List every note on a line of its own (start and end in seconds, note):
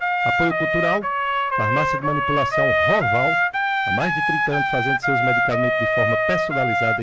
0.00 0.50 F5
0.50 1.00 D#5
1.02 1.50 C#5
1.50 2.00 C5
2.02 2.51 C#5
2.51 3.00 D#5
3.00 3.50 F5
3.53 4.00 G5
4.00 4.50 G#5
4.50 5.00 G5
5.02 5.51 F5
5.51 6.50 D#5
6.50 7.00 F5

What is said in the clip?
Apoio Cultural, Farmácia de Manipulação Roval há mais de 30 anos fazendo seus medicamentos de forma personalizada